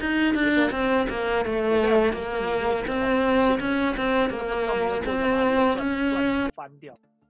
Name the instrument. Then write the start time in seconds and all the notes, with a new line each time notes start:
cello
0.00 D#4
0.34 D4
0.70 C4
1.09 A#3
1.45 A3
2.12 A#3
2.87 C4
3.59 C#4
3.96 C4
4.29 A#3
5.05 C4
5.77 C#4